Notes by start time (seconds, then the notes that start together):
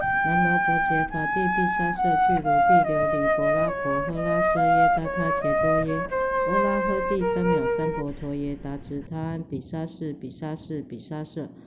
0.00 G5
1.10 G#5
1.95 F#5
2.43 F5
2.84 D#5
3.67 C#5
4.14 D#5
4.56 F5
5.03 C#5
5.41 D#5
5.86 C#5
6.10 C5
7.20 A#4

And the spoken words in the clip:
南无婆伽伐帝毗沙舍俱卢毕琉璃波拉婆诃拉舍耶达他伽多耶欧拉诃帝三藐三菩陀耶达智他安比沙士比沙士比沙舍